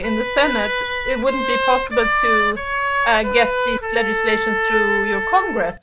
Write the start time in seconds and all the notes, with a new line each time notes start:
0.02 B4
1.26 C5
1.90 D5
2.55 C#5
3.22 B4
3.81 A4